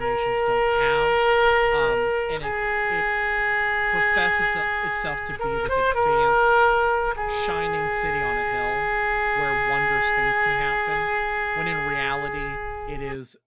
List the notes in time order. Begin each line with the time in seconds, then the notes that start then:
0.00 A#4
2.42 G#4
5.39 A#4
5.68 C5
5.94 A#4
7.16 G#4